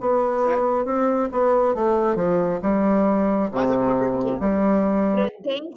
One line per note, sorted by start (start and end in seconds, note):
0.00 0.85 B3
0.85 1.29 C4
1.31 1.74 B3
1.74 2.15 A3
2.15 2.59 F3
2.62 3.50 G3
3.51 4.39 C3
4.40 5.28 G3